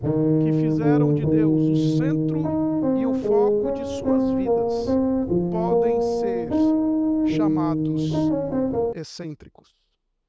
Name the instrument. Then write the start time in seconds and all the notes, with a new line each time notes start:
tuba
0.03 D#3
0.81 D3
1.23 D#3
2.43 D#4
2.82 C4
3.22 G#3
3.62 C#4
4.04 C4
4.45 A#3
4.86 C4
5.29 F3
5.68 A#3
6.50 D#4
7.29 D#3
8.13 D#4
8.30 C#4
8.52 C4
8.73 A#3